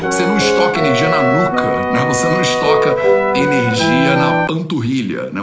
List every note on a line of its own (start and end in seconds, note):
0.00 0.38 F#3
0.00 0.72 C#4
0.00 0.38 A#4
0.00 0.75 F#5
0.38 0.75 G#3
0.38 0.75 C5
0.72 1.50 A#3
0.72 2.97 F#4
0.72 1.51 C#5
0.72 1.50 E5
1.50 2.63 B3
1.50 4.48 B4
1.50 2.96 D#5
2.63 3.00 A3
2.96 3.76 B3
2.96 3.34 E5
3.02 3.37 G3
3.37 3.74 F#3
3.37 3.76 F#5
3.76 4.48 E3
3.76 4.13 E4
3.76 4.48 G5
4.13 4.48 D4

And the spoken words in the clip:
Você não estoca energia na nuca, né? Você não estoca energia na panturrilha, né?